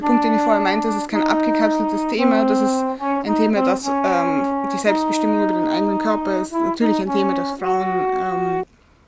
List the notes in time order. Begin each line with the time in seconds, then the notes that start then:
0.00 D4
1.10 D#4
2.16 C4
2.97 C#4
3.24 D#4
3.52 C4
3.80 C#4
4.85 D#4
6.48 E4
6.78 D#4
7.03 C#4
7.58 F#4